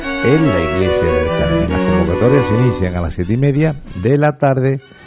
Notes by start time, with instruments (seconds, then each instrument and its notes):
0.00 cello A#3, viola C#4, violin C#5 F#5
0.44 violin E5
0.60 viola F#4
0.81 cello B3, violin B4 D5
1.06 violin C#5
1.25 cello E3, viola G4, violin D5
1.47 viola E4
1.67 cello F#3, viola C#4, violin A#4 C#5
1.90 viola D4
1.99 viola E4
2.06 cello B2, viola D4, violin F#4 B4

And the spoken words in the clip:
en la iglesia del Carmen. Las convocatorias se inician a las siete y media de la tarde